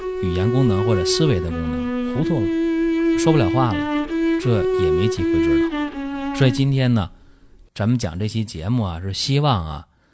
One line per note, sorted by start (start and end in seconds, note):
0.00 1.48 F#4
1.49 2.22 B3
2.22 3.69 E4
3.69 4.06 D4
4.09 4.41 E4
4.41 5.15 F#4
5.18 5.71 E4
5.71 5.89 D4
5.93 6.67 C#4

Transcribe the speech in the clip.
语言功能或者思维的功能，糊涂了，说不了话了，这也没机会知道。所以今天呢，咱们讲这期节目啊，是希望啊，